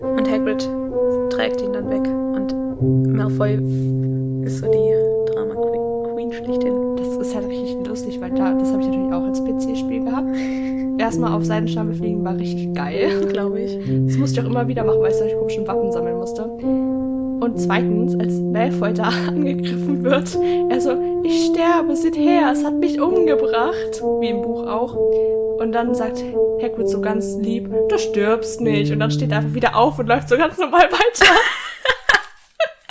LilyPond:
\new Staff \with { instrumentName = "tuba" } { \time 4/4 \tempo 4 = 65 c'4 b4 c'4 c4~ | c4 a4 ais4 b4~ | b4 c'2. | e4 f4 g4 c4 |
a4 ais4 c'4 f4~ | f2 f'4 e'4 | d'4 a4 ais4 a4 | b8 a8 g4 a4 d4 | }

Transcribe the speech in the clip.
Und Hagrid trägt ihn dann weg. Und Malfoy ist so die Drama Que- Queen schlechthin. das ist halt richtig lustig, weil da, das habe ich natürlich auch als PC-Spiel gehabt. Erstmal auf Seidenschnabel fliegen war richtig geil. Glaube ich. Das musste ich auch immer wieder machen, weil ich solche komischen Wappen sammeln musste. Und zweitens, als Malfoy da angegriffen wird, er so, ich sterbe, seht her, es hat mich umgebracht. Wie im Buch auch. Und dann sagt Hagrid so ganz lieb, du stirbst nicht. Und dann steht er einfach wieder auf und läuft so ganz normal weiter.